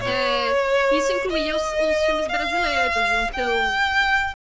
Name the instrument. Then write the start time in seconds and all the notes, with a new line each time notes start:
violin
0.00 C#5
1.29 D#5
2.28 F5
3.33 G5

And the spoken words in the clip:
É, isso incluía os, os filmes brasileiros, então